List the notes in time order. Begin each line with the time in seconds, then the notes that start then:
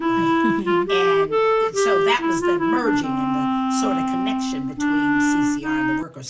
0.00 E4
0.63 F4
0.86 G4
1.28 A4
1.72 G4
2.18 E4
2.40 F4
2.58 E4
2.82 D4
3.02 C4
4.76 D4
5.60 D#4